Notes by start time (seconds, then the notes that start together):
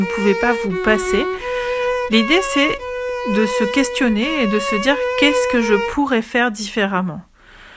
0.00 A#4
0.69 F#4
1.40 B4
2.11 C#5
2.78 B4
4.21 C#5
4.88 B4
5.57 A#4